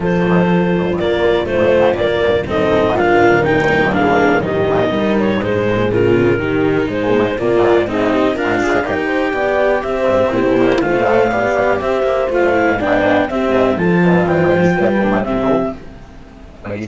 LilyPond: <<
  \new Staff \with { instrumentName = "clarinet" } { \time 4/4 \tempo 4 = 122 c''2 d''4 c''4 | d''4 dis''4 f''4 g''4 | f''4 dis''4. cis''8 c''4 | ais'2 c''4 d''4 |
dis''4 f''4 g''2 | e''4 c''4 f''2 | e''4 f''4 g''4 e''4 | a''4 g''2 e''4 | }
  \new Staff \with { instrumentName = "horn" } { \time 4/4 a'2 ais'4 c''4 | ais'4 a'4 ais'2 | gis'4 g'4 ais'4 gis'4~ | gis'4 g'4 gis'4 ais'4 |
gis'8 g'8 f'4 ais'8 c''8 d''4 | c''4 g'4 c''4 d''4 | c''2 d''4 g'4 | a'8 b'8 c''4 b'4 g'4 | }
  \new Staff \with { instrumentName = "viola" } { \time 4/4 f'1~ | f'4 dis'4 f'4 dis'4 | d'4 dis'2. | f'4 dis'2 f'4 |
dis'4 ais'8 gis'8 g'2~ | g'4 e'4 f'8 a'8 g'4~ | g'4 f'8 e'8 d'4 c'4 | f'2~ f'8 d'8 c'4 | }
  \new Staff \with { instrumentName = "cello" } { \time 4/4 f2 ais4 a4 | ais4 c'4 d'4 dis'4 | ais4 dis4 g4 gis4 | cis4 dis4 gis4 ais4 |
c'4 d'4 dis'4 b4 | c'4. ais8 a4 b4 | c'8 ais8 a4 b4 c'4 | f4 e8 f8 g4 c4 | }
>>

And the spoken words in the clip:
surat nomor 22 ayat ke-34 Allah Subhanahu wa taala berfirman walikulli ummatin ja'alna mansakan. Walikulli ummatin ja'alna mansakan. Ya dan pada dan eh, bagi setiap umat itu bagi